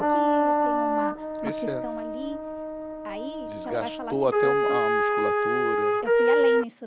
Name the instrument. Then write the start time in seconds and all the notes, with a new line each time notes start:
trombone
0.00 D4
1.14 D#4
4.31 G#4
6.05 A#4